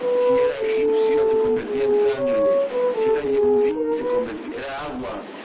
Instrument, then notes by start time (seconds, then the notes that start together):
horn
0.00 B4
0.57 A4
1.65 G#4
2.15 C#5
2.70 B4
2.94 A4
3.20 G#4
3.75 A#4
3.99 B4